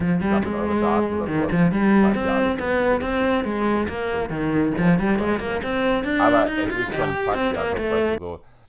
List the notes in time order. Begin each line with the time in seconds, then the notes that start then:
0.00 F3
0.21 G3
0.44 G#3
1.27 D#3
1.51 F3
1.71 G3
2.14 C4
2.59 B3
3.01 C4
3.44 G#3
3.88 A#3
4.29 D#3
4.77 F3
4.99 G3
5.18 G#3
5.39 A#3
5.63 C4
6.04 D4
6.47 D#4
6.70 F4
6.92 G4
7.34 C4
7.55 A#3
7.77 A3